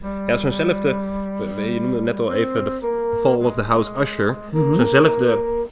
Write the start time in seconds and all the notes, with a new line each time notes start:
0.02 G3
2.26 C4
2.81 A#3
3.39 G#3
4.52 A#3